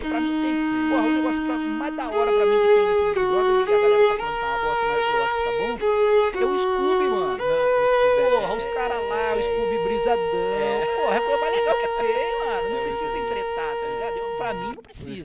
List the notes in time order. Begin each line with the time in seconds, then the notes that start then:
0.02 D#4
2.11 G#4
3.16 F#4
3.66 G#4
4.18 A#4
5.80 G#4
6.34 F#4
7.39 B4
8.42 A#4